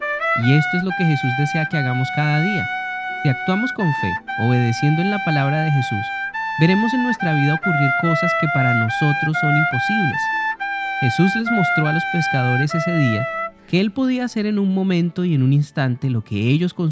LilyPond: \new Staff \with { instrumentName = "trumpet" } { \time 4/4 \tempo 4 = 142 d''8 e''8 fis''4 g''2 | fis''1~ | fis''4 a''4 g''2~ | g''2. a''4~ |
a''4 g''4 f''4 e''4 | f''4 g''4 f''4 g''4 | a''4 g''2 f''4 | g''2 e''2 | }